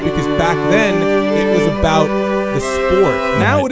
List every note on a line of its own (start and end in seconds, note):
0.00 0.87 D3
0.00 1.74 D4
0.00 0.86 F#4
0.00 2.61 D5
0.86 2.59 G3
0.86 1.29 G4
1.29 1.72 A4
1.73 3.45 G4
1.73 2.59 B4
2.59 3.45 C4
2.59 3.02 C5
2.59 3.45 E5
3.03 3.45 B4